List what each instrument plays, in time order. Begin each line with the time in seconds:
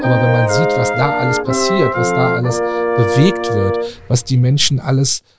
0.00 tuba C4, trombone D#4, horn C5, trumpet G5
0.25 tuba A#3
0.47 tuba G#3, trumpet F5
0.96 tuba A#3, trombone D4, horn A#4
1.23 horn G#4
1.44 trombone C4, tuba C4, horn G4, trumpet E5
1.93 tuba F3, horn A4, trumpet F5
2.43 tuba A#3, trombone A#3, horn F4, trumpet D5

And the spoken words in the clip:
Aber wenn man sieht, was da alles passiert, was da alles bewegt wird, was die Menschen alles